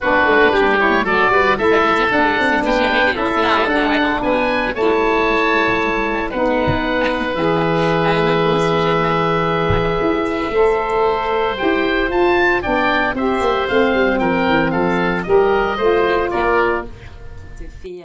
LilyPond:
<<
  \new Staff \with { instrumentName = "oboe" } { \time 4/4 \tempo 4 = 114 b'4. cis''8 d''4 e''4 | fis''4 g''4 e''4 fis''4 | gis''4 a''2. | fis''2 e''2~ |
e''1~ | e''2 g''4 a''4 | g''4 e''4 f''4 g''4 | f''4 dis''2 d''4 | }
  \new Staff \with { instrumentName = "oboe" } { \time 4/4 fis'4 g'4 a'8 b'8 a'4~ | a'4 b'4 a'2 | b'4 cis''2. | b'1~ |
b'1 | c''1 | d''4 c''2 ais'4 | a'4 ais'4 c''4 ais'4 | }
  \new Staff \with { instrumentName = "saxophone" } { \time 4/4 d'4. e'8 fis'4 e'4 | d'2 e'4 d'4~ | d'4 e'2. | dis'2 gis'2~ |
gis'1 | a'2 g'4 f'4 | d'4 g'4 c'2~ | c'4 g'4 f'2 | }
  \new Staff \with { instrumentName = "tuba" } { \time 4/4 b8 a8 g4 fis8 g8 a4 | d'8 c'8 b4 cis'4 d'4 | b4 a2. | b2 e2~ |
e2. e'4 | a2 e'4 f'4 | b4 c'8 ais8 a8 g8 f8 e8 | f4 g4 a4 ais4 | }
>>